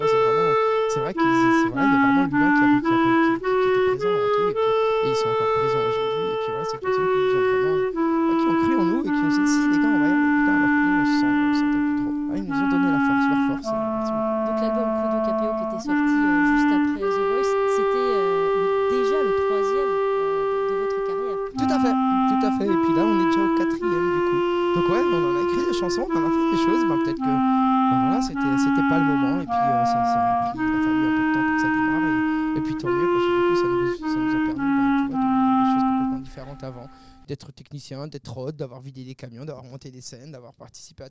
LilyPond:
\new Staff \with { instrumentName = "clarinet" } { \time 4/4 \tempo 4 = 53 a'4 e'8 cis'8 d'8 e'8 fis'8 gis'8 | a'2 fis'4 e'4 | d'2. cis'4 | a2 d'4 g'4~ |
g'2. c'4 | e'4 f'2 e'4 | c'4 cis'4 ais4 dis'4~ | dis'4 f'4 dis'8 cis'8 c'4 | }